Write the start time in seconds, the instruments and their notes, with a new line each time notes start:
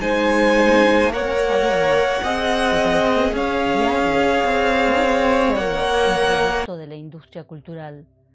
0.00 cello G#3, viola D#4, violin C5 G#5
1.09 cello A#3, viola A#4, violin C#5 F#5
2.23 cello C4, viola G#4, violin D#5
3.32 cello C#4, violin C#5 F5
4.44 cello C4
5.55 cello A#3, viola A#4, violin F#5